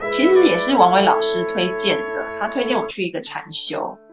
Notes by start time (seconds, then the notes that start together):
0.00 G#3 E4 B4 E5
0.35 D5
0.73 A3 A4 C#5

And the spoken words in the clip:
其实也是王伟老师推荐的，他推荐我去一个禅修，